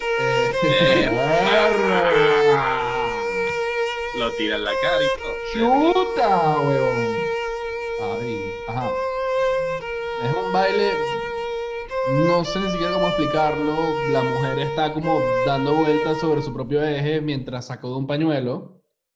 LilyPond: \new Staff \with { instrumentName = "violin" } { \time 4/4 \tempo 4 = 116 ais'4 c''4 ais'2 | a'4 ais'2.~ | ais'4 c''4 ais'2~ | ais'1~ |
ais'4 c''2 ais'4~ | ais'2. c''4 | d''2 ais'2~ | ais'4 c''4 ais'2 | }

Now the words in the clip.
Eh, Eh. Lo tira en la cara y todo. ¡Chuta, huevón! Ay, ajá. Es un baile, no sé ni siquiera cómo explicarlo. La mujer está como dando vueltas sobre su propio eje mientras sacó de un pañuelo.